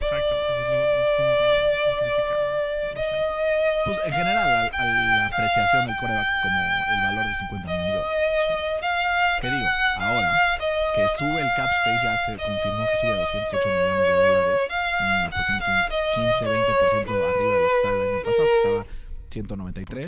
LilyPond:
\new Staff \with { instrumentName = "violin" } { \time 4/4 \tempo 4 = 102 d''1~ | d''4 dis''2 f''4 | g''4 f''4 g''2~ | g''4 dis''2 f''4 |
fis''4 f''4 dis''4 f''4~ | f''4 dis''2 cis''4~ | cis''4 f''4 fis''8 f''8 dis''4 | cis''4 b'2 ais'4 | }